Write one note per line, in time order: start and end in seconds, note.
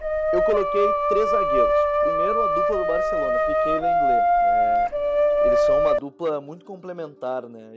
0.00 0.53 D#5
0.53 2.71 D5
2.71 3.80 D#5
3.80 4.89 F5
4.91 5.99 D5